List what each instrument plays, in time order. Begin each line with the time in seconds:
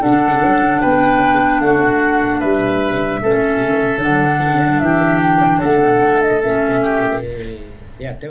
0.00 tuba D4, clarinet D4, oboe A4, flute F#5
0.41 tuba C#4
0.80 tuba B3, oboe B4, flute G5
1.60 tuba A3, oboe F#4, flute F#5
2.39 tuba G3, oboe B4, flute E5
3.21 tuba A3, clarinet C#4, oboe A4
3.98 tuba D3, clarinet D4, flute F#5
4.79 tuba E3, oboe G4, flute E5
5.21 flute G5
5.59 tuba A3, oboe A4, flute F#5
6.21 flute D#5
6.42 clarinet C#4, flute E5
6.82 oboe G4